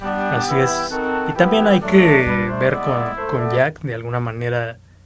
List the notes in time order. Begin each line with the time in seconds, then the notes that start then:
0.00 G3 B3 D4 G4
0.46 E3 E4
0.89 D#3 C4 F#4 A4
1.33 E3 B3 E4 G4
1.80 F#3 A3 D4 A4
2.25 G3 B4
2.46 A3 C5
2.68 G#3 B3 E4 D5
3.16 A3 C5
3.37 B3 D5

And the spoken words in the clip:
Así es. Y también hay que ver con, con Jack, de alguna manera,